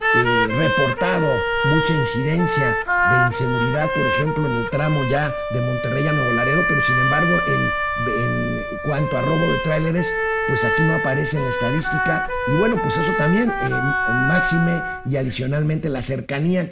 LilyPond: \new Staff \with { instrumentName = "oboe" } { \time 4/4 \tempo 4 = 127 a'8 ais'8 c''4 ais'2~ | ais'4 a'4 f'4 ais'4 | c''4 ais'4 c''4 d''4~ | d''1~ |
d''2. c''4~ | c''4 a'2. | b'4 fis'4 b'4 a'4~ | a'8 g'8 fis'2. | }